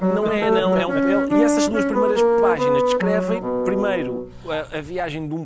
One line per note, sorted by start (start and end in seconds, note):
0.00 0.20 F#3
0.20 0.39 G#3
0.39 0.61 A3
0.64 0.85 F#3
0.87 1.28 C#4
1.28 1.71 D4
1.72 1.92 C#4
1.92 2.14 B3
2.14 2.56 A#3
2.56 2.99 B3
3.00 3.40 F#3
3.40 4.25 B2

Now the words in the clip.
Não é, não. É um, é, e essas duas primeiras páginas descrevem, primeiro, a, a, viagem de um